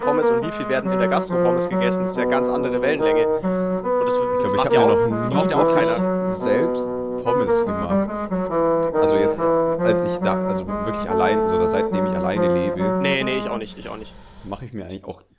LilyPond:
\new Staff \with { instrumentName = "bassoon" } { \time 4/4 \tempo 4 = 141 b8 ais8 gis4 fis4 f4 | fis4 b,2 dis4 | fis4 b2 ais4 | gis8 fis8 e4 fis4 b,4~ |
b,4 b8 ais8 gis8 g8 gis8 fis8 | e4 dis4 e4 f4 | fis4 gis4 a2 | fis4 f4 fis4 gis4 | }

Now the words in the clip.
Pommes und wie viel werden in der Gastro-Pommes gegessen. Das ist ja ganz andere Wellenlänge. Und das, das ich glaub, macht ich ja auch, noch nie braucht ja auch keiner. selbst Pommes gemacht. Also jetzt, mm. als ich da, also wirklich allein, also da seitdem ich alleine lebe. Nee, nee, ich auch nicht, ich auch nicht. Mache ich mir eigentlich auch